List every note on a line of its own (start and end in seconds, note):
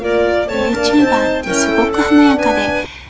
0.00 0.49 A#3
0.00 0.47 F4
0.00 0.47 A#4
0.00 0.48 D5
0.47 0.73 A3
0.47 0.71 C4
0.47 0.70 C#5
0.47 1.42 A5
0.71 0.98 A#3
0.71 0.95 D4
0.71 0.96 A#4
0.97 1.46 C4
0.97 1.44 D#4
0.97 1.45 C5
1.42 1.93 C#4
1.42 1.92 E4
1.42 1.67 A#4
1.42 1.89 G5
1.67 2.38 A4
1.92 2.86 D4
1.92 2.37 D4
1.92 2.38 F#5
2.37 2.84 B3
2.37 2.85 B4
2.37 2.85 G#5